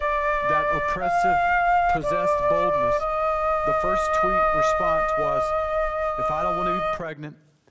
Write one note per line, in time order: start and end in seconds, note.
0.00 0.99 D5
1.00 2.00 F5
2.02 2.99 D5
2.99 6.99 D#5